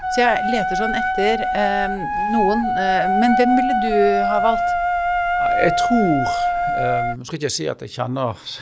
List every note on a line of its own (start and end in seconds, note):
0.00 1.96 F#5
1.96 2.61 G#5
2.61 3.89 F#5
3.89 7.15 F5